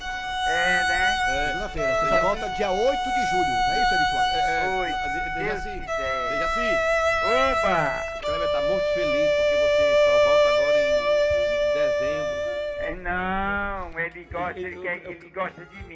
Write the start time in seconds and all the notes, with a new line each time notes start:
0.00 F#5
1.77 E5
2.35 F#5
5.87 E5
8.22 D5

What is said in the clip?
É, né? É, Segunda-feira. Você só volta dia 8 de julho, não é isso, Eri Soares? É, é, Oi, de- Deus Dejaci. Dejaci, Oba! o Kleber tá morto feliz porque você só volta agora em dezembro. É, não, ele gosta, Ele- ele, quer- eu- ele gosta de mim.